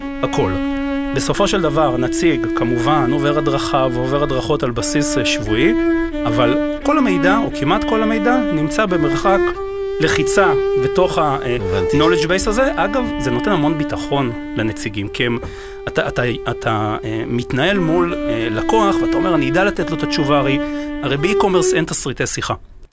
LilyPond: \new Staff \with { instrumentName = "viola" } { \time 4/4 \tempo 4 = 88 cis'2 e'2~ | e'2. d'4 | e'4 d'4 cis'4 d'4~ | d'4 e'8 f'8 g'2~ |
g'4 a'4 d'2~ | d'2 g'2~ | g'2 c'8 d'8 e'4~ | e'4 d'2 g'8 fis'8 | }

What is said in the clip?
הכל. בסופו של דבר, נציג כמובן עובר הדרכה ועובר הדרכות על בסיס שבועי, אבל כל המידע, או כמעט כל המידע, נמצא במרחק לחיצה בתוך ה-knowledge base הזה, אגב, זה נותן המון ביטחון לנציגים, כי הם, אתה, אתה, אתה, אתה מתנהל מול uh, לקוח, ואתה אומר, אני אדע לתת לו את התשובה, הרי, הרי באי-קומרס אין תסריטי שיחה.